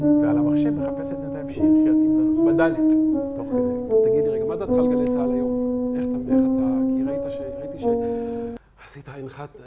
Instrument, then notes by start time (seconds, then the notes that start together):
tuba
0.00 D4
0.77 C#4
1.59 D#4
2.36 E4
2.73 D#4
3.12 C#4
3.51 B3
3.88 A3
4.68 B3
6.29 C4
7.04 C#4
7.82 A#3